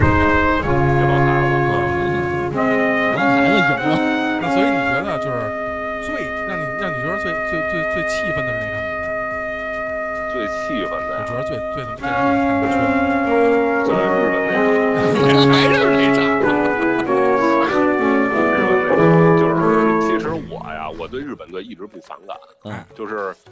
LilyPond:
<<
  \new Staff \with { instrumentName = "trumpet" } { \time 4/4 \tempo 4 = 95 c''4 cis''2. | dis''4 f''4 fis''4 f''4 | dis''1~ | dis''1~ |
dis''2. f''4~ | f''2 dis''2 | cis''4 e''4 b'4 cis''4 | d''2. cis''4 | }
  \new Staff \with { instrumentName = "horn" } { \time 4/4 gis'1~ | gis'1~ | gis'1~ | gis'1~ |
gis'1~ | gis'4 ais'2 gis'4~ | gis'2. cis'4 | fis'4 e'8 fis'8 gis'4 a'4 | }
  \new Staff \with { instrumentName = "saxophone" } { \time 4/4 dis'4 f'2. | c'4 cis'4 dis'4 cis'4 | c'1~ | c'1~ |
c'2. cis'4~ | cis'2. c'4 | cis'2 d'8 e'8 fis'8 e'8 | d'8 cis'8 b4 e'2 | }
  \new Staff \with { instrumentName = "double bass" } { \time 4/4 gis4 cis2. | gis4 cis'4 c'4 cis'4 | gis1~ | gis1~ |
gis2. cis'4 | c'4 ais4 fis4 gis4 | cis4 cis'4 b4 ais4 | b8 a8 gis8 fis8 e4 a4 | }
>>